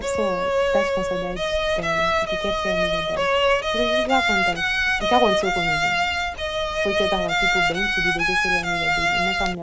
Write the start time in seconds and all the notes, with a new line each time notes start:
0.01 C#5
1.36 D#5
1.82 E5
2.26 D#5
3.16 C#5
3.62 D#5
4.09 F5
4.55 F#5
5.00 D#5
5.43 F5
6.37 D#5
7.28 F5
7.74 F#5
8.18 G#5
8.63 F5